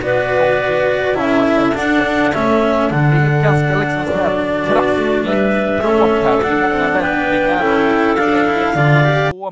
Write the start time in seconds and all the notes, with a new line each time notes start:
0.00 B3 F#4 B4 D5
1.14 C#4 E4 A4 E5
1.74 D4 F#5
2.33 A3 C#4 E5
2.89 D3 D4 F#5
4.07 F#3 D5
4.66 B3 F#4
4.96 A3
5.24 G3 B4 E5
5.81 A3 C#4 A4
6.42 D4 F#5
6.70 C4
6.99 B3 B4 G5
7.58 C#4 E4 A4
8.15 D4 F5
8.46 E4
8.74 D3 F4 D5
9.04 G4